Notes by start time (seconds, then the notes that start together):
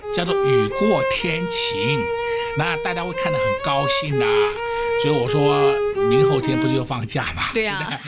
0.00 G#4
0.26 G4
0.71 C5
1.18 A#4
3.13 C5
3.59 C#5
4.11 G#4
4.55 A#4
5.25 G#4
5.95 G4
6.41 D#4